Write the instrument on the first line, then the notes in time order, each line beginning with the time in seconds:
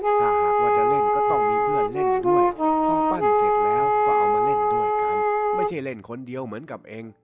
saxophone
0.00 G#4
1.91 F#4
2.20 F4
2.55 D#4
3.18 G#4